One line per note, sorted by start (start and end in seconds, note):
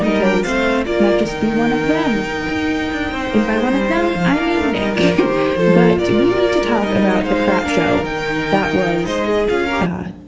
0.00 0.44 G3
0.00 0.21 D#4
0.00 0.44 A#4
0.00 0.23 D#5
0.23 0.43 D4
0.23 0.42 G5
0.42 0.86 A3
0.42 0.85 C4
0.42 0.85 C5
0.42 0.83 F5
0.85 1.23 A#3
0.85 1.26 F4
0.85 3.10 A#4
0.85 1.26 D5
1.23 2.46 D#3
1.23 4.33 D#4
1.23 3.92 G5
2.49 2.90 D#4
2.92 3.11 D4
3.10 3.29 C4
3.10 4.34 C5
3.29 3.49 A#3
3.52 3.71 G#3
3.71 3.92 G3
3.92 4.14 G#3
3.92 4.74 F5
4.14 4.33 F3
4.33 4.54 A#3
4.33 4.75 D4
4.33 5.57 A#4
4.55 4.75 A3
4.74 4.96 G3
4.74 4.94 D#4
4.74 4.94 D#5
4.94 5.14 F3
4.94 5.15 F4
4.94 5.15 D5
5.14 5.56 D#3
5.14 5.56 G4
5.14 5.98 C5
5.56 5.97 F3
5.56 6.79 F4
5.56 5.98 A4
5.98 6.39 A#2
5.98 7.22 A#4
5.98 6.80 D5
6.39 6.60 A#3
6.62 6.80 G#3
6.80 7.21 G3
6.80 7.64 D#4
6.80 7.24 D#5
7.22 7.62 G#3
7.22 7.64 C5
7.22 8.04 F5
7.62 8.00 A#3
7.62 8.03 D4
7.62 9.05 A#4
8.00 9.03 D#3
8.00 9.47 D#4
8.00 9.05 G5
9.05 9.47 G#3
9.05 9.26 C5
9.05 9.46 D#5
9.26 9.65 G#4
9.48 9.86 C#4
9.48 9.68 F4
9.48 9.86 F5
9.65 9.86 G4
9.65 9.86 A#4